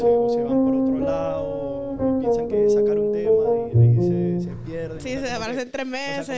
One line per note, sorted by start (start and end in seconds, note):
0.00 0.48 A#3
0.48 0.97 C4
0.99 1.98 C#4
1.98 2.23 C4
2.23 2.48 A#3
2.50 3.24 G#3
3.24 3.44 A3
3.44 3.69 A#3
3.73 3.96 A#2
3.96 4.45 F3